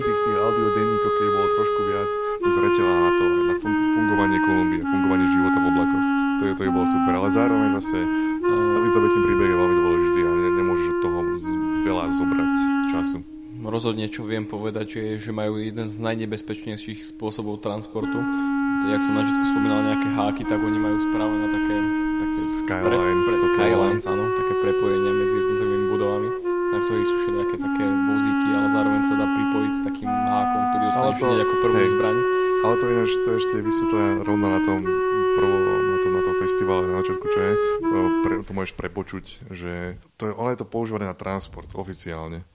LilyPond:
\new Staff \with { instrumentName = "clarinet" } { \time 4/4 \tempo 4 = 50 gis'2 f'4 dis'4 | cis'4. c'8 cis'8 dis'8 f'4~ | f'4. dis'8 cis'4 dis'4~ | dis'2. cis'4~ |
cis'4 dis'2 f'4 | fis'2 f'4 cis'4~ | cis'4 b4 fis'2 | e'8 dis'8 fis'2 gis'8 e'8 | }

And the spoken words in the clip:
v tých, tých audiodenníkoch, keď bolo trošku viac zretela na to, na fun- fungovanie Kolumbie, fungovanie života v oblakoch. To, je, to je bolo super, ale zároveň zase Elizabetin príbeh je veľmi dôležitý a ne, nemôžeš od toho z, veľa zobrať času. Rozhodne, čo viem povedať, že, že majú jeden z najnebezpečnejších spôsobov transportu. To, jak som na začiatku spomínal nejaké háky, tak oni majú spravené také, také Skylines pre, pre, skylines, áno, také prepojenia medzi jednotlivými budovami na ktorých sú všelijaké také vozíky, ale zároveň sa dá pripojiť s takým hákom, ktorý dostaneš to- ako prvú hej. zbraň. Ale to ináč, to ešte vysvetlia rovno na tom prvo, na tom, na tom festivale na začiatku, čo je. Pre, to môžeš prepočuť, že to je, ono je to používané na transport oficiálne.